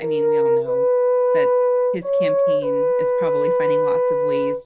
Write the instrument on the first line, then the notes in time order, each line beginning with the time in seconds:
horn
0.00 A#4
0.65 B4
2.01 C#5
2.62 B4